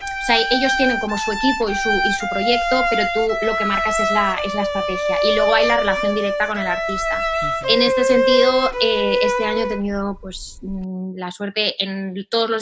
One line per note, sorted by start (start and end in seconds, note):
0.00 1.08 G5
1.08 1.63 A5
1.67 2.19 G5
2.19 3.28 F5
3.28 4.36 E5
4.36 6.54 D5
6.55 7.63 E5
7.63 8.72 C5
8.72 9.81 B4